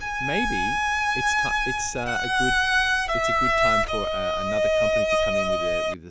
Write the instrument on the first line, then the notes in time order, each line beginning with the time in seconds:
violin
0.00 G#5
2.05 F#5
3.08 E5
3.87 D#5